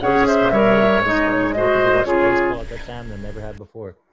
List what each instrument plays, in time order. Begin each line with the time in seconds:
0.00 bassoon C#4, clarinet G#4, oboe C#5, flute F#5
0.26 oboe C5, flute E5
0.51 bassoon G3, clarinet A#4, oboe C#5
1.01 bassoon G#3, clarinet D#4, flute D#5
1.29 flute C#5
1.52 clarinet F#4, oboe C5, flute D#5
2.04 bassoon C#3, clarinet F4, oboe G#4, flute C#5